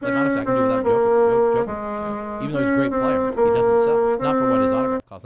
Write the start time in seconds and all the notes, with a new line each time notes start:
0.01 C#4
0.45 C4
0.83 A#3
1.66 G#3
2.53 C#4
2.90 C4
3.36 A#3
4.18 C4